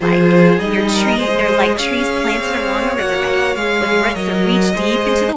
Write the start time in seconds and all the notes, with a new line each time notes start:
0.00 F3 F4 G#4 C5
0.58 G3 D#4 D#5
0.93 A#4
1.18 G#3 G#4 C5
1.75 C#4 C#5 F5
2.39 C4
2.97 A#3 F#4 F#5
3.55 G#3 G#4 F5
4.14 F#3 A#4 D#5
4.75 G#3 G#4 C5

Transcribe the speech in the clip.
like. They're, tree, they're like trees planted along a riverbank with roots that reach deep into the